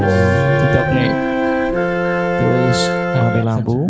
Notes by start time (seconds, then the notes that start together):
0.00 A#3 F4 C#5 G5
0.86 C4 E4 C5
1.71 F3 A4 F5